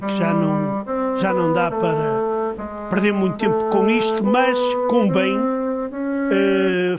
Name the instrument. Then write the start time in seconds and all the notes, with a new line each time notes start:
bassoon
0.00 G3
0.85 C4
1.26 B3
1.69 A3
2.57 G#3
3.38 A3
4.22 B3
5.07 C4
5.90 C#4